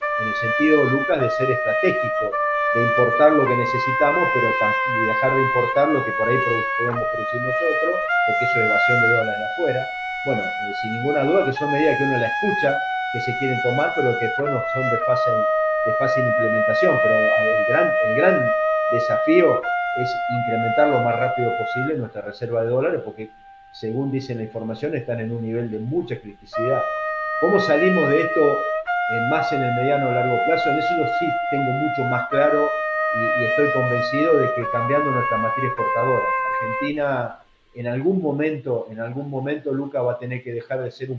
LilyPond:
\new Staff \with { instrumentName = "trumpet" } { \time 4/4 \tempo 4 = 52 d''4 dis''4 d''4 c''4~ | c''4 cis''4 dis''4 f''4 | fis''2 gis''4 fis''4~ | fis''8 e''8 dis''2.~ |
dis''4 f''2 g''4~ | g''2. dis''4~ | dis''4 f''2. | dis''2 cis''4 c''4 | }